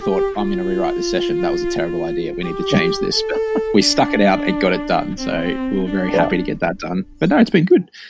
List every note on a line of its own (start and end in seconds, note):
0.00 0.34 G4
0.35 2.42 F4
2.42 3.11 G4
3.12 3.79 A4
3.79 5.16 D4
5.16 5.85 C4
5.85 6.54 D4